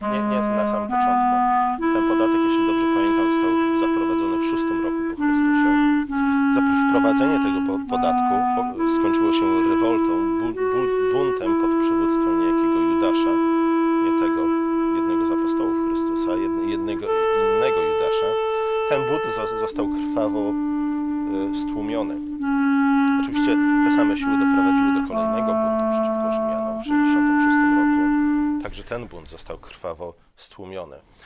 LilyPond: \new Staff \with { instrumentName = "clarinet" } { \time 4/4 \tempo 4 = 67 gis4 b4 e'2~ | e'4.~ e'16 d'4 cis'4~ cis'16~ | cis'8. b4 e'2 fis'16~ | fis'8. e'2.~ e'16~ |
e'2. a'4~ | a'2 d'2~ | d'4 cis'4 d'4 cis'4 | a2 d'2 | }